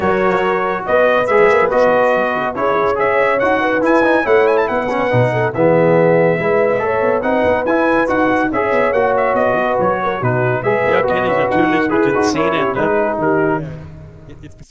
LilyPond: <<
  \new Staff \with { instrumentName = "trumpet" } { \time 4/4 \tempo 4 = 141 cis''2 dis''4 e''4 | dis''2 cis''4 e''4 | fis''4 gis''4 fis''8 gis''16 a''16 fis''4~ | fis''4 e''2.~ |
e''4 fis''4 gis''4 fis''4 | e''4 fis''8 e''8 dis''4 cis''4 | b'4 e''4 dis''8 e''8 fis''4 | b'4 cis''4 b'4 ais'4 | }
  \new Staff \with { instrumentName = "horn" } { \time 4/4 ais'2 b'2~ | b'2 gis'4 cis''4~ | cis''8 b'4. cis''4 b'4~ | b'8 a'8 gis'2 b'4 |
cis''4 b'2. | cis''2~ cis''8 b'4 ais'8 | fis'4 b'2~ b'8 ais'8 | gis'4 ais'8 g'8 gis'4 g'4 | }
  \new Staff \with { instrumentName = "trombone" } { \time 4/4 fis'2. gis'4 | fis'2 e'4 gis'4 | fis'4 e'8 dis'8 e'4. cis'8 | dis'4 b2 e'4 |
a'4 dis'4 e'4 fis'4 | gis'4 fis'2. | dis'4 gis'4 fis'2 | gis'8 fis'8 e'4 dis'2 | }
  \new Staff \with { instrumentName = "tuba" } { \time 4/4 fis2 b4 gis8 ais8 | b2 cis'2 | dis'4 e'4 a4 b4 | b,4 e2 gis4 |
a8 b8 c'8 b8 e'4 dis'4 | cis'8 b8 ais4 b4 fis4 | b,4 gis8 ais8 b8 cis'8 dis'4 | e'8 dis'8 cis'4 gis4 dis4 | }
>>